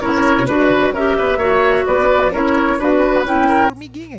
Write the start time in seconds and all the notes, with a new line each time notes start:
0.00 C#4 E4 A#4 C#5
0.45 D4 F#4 B4
0.92 C#4 G4 A#4 E5
1.17 B3 B4
1.37 A#3 F#4 C#5
1.86 B3 B4 D5
2.31 C#4 E4 A#4 C#5
2.78 D4 F#4 B4
3.23 C#4 E4 G5
3.48 A#4